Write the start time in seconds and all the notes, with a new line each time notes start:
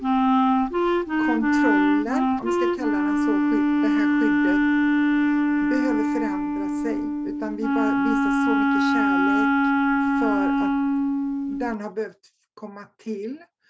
0.00 C4
0.70 F4
1.05 D#4
1.39 D4
2.05 C4
2.42 F4
2.78 D4
7.59 C#4